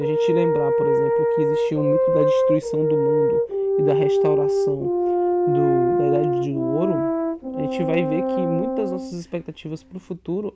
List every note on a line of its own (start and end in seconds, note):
0.00 1.74 A#4
1.74 2.61 C5
2.62 3.49 A#4
3.49 4.79 G4
4.79 6.51 F4
6.51 7.38 E4
7.42 9.16 C4